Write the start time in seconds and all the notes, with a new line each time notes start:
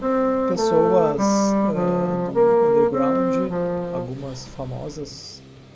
0.00 C4
0.56 A3
1.17 G3
1.73 F3
2.34 A#3
2.91 C4
3.49 F3